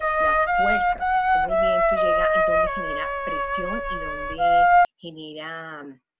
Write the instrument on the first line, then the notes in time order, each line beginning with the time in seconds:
flute
0.00 D#5
0.46 F5
0.99 F#5
1.48 E5
1.95 D#5
2.66 C#5
4.37 F5